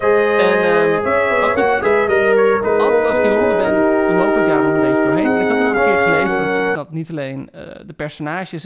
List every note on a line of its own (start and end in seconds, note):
0.00 1.04 G#3
0.00 1.56 G#4
0.00 1.03 C5
0.00 1.03 D#5
1.04 1.29 C#4
1.04 1.82 C#5
1.04 1.56 E5
1.29 1.53 B3
1.53 1.80 A#3
1.53 1.81 F#4
1.53 1.82 F#5
1.81 2.07 G#3
1.81 2.07 G#4
1.81 2.09 B4
1.81 2.08 E5
2.07 2.59 G3
2.07 2.60 A#4
2.07 3.14 A#4
2.07 2.34 D#5
2.36 2.62 C#5
2.62 2.89 G#3
2.62 5.75 D#4
2.62 3.63 B4
2.89 3.11 A#3
3.11 3.37 B3
3.11 3.66 G#4
3.39 3.65 C#4
3.63 5.22 D#4
3.63 5.21 G4
3.63 5.20 A#4
5.21 5.74 C4
5.21 6.26 G#4
5.21 5.73 F#5
5.73 6.25 C#4
5.73 6.75 C#4
5.73 6.25 F5
6.25 6.75 F#3
6.25 6.75 A#4
6.25 6.75 F#5